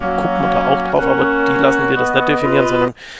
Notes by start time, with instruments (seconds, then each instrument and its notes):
0.00 bassoon F#3, clarinet A#3, oboe C#4, flute F#4
0.95 bassoon A#3, clarinet C#4, oboe F#4, flute C#5
1.94 bassoon B3, clarinet B3, flute D#5
2.41 clarinet F4, oboe B4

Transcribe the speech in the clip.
gucken wir da auch drauf, aber die lassen wir das nicht definieren, sondern